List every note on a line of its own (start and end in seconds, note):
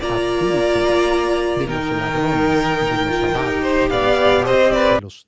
0.00 1.67 A#3
0.00 1.66 F4
0.00 1.66 D5
0.00 1.69 A#5
1.66 3.34 D#3
1.66 3.05 D#4
1.66 3.61 A#4
1.66 3.89 G5
3.08 3.35 F4
3.35 3.89 D#4
3.35 4.99 G4
3.62 3.89 C5
3.89 4.45 B3
3.89 4.44 D5
3.89 4.44 F5
4.44 4.99 C4
4.44 4.72 C5
4.44 4.72 D#5
4.72 4.99 B4
4.72 4.99 D5